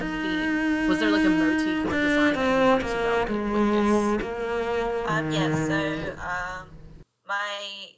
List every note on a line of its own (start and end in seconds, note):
0.00 1.85 D#4
1.90 2.34 D4
2.34 2.80 C4
2.81 3.27 A#3
3.27 4.19 G#3
4.21 5.09 A#3
5.09 6.01 D#3